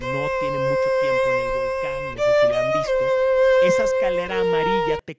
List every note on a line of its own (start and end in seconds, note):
0.01 2.15 C5
2.17 2.52 D5
2.52 2.86 D#5
2.86 4.29 C5
4.29 4.99 A#4